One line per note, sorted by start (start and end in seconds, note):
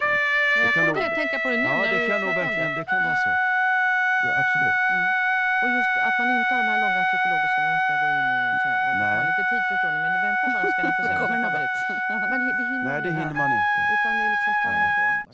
0.00 0.94 D5
0.94 2.85 E5
2.86 13.33 F#5
13.34 15.25 G#5